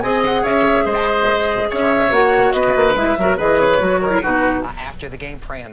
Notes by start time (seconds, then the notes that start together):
0.00 C4 G#4 D#5 G#5
0.25 F#5
0.42 C#4 C#5 E5
0.84 G#3 C5 D#5
1.70 C#4 C#5 E5
2.11 A#3 F#4 F#5
2.52 B3 B4 D#5
2.76 A#3
2.95 G#3 E4 E5
3.17 F#3 F#4 A#4
3.36 E3 G#4 B4 D#5
3.59 C#5
3.79 F#3 F#4
4.01 A#4
4.10 E4
4.21 B2 D#4 F#4 B4